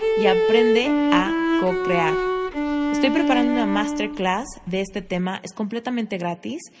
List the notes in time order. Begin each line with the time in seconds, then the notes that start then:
0.00 A4
0.83 D4
1.25 E4
1.68 F#4
2.53 D4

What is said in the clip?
y aprende a co-crear. Estoy preparando una masterclass de este tema, es completamente gratis.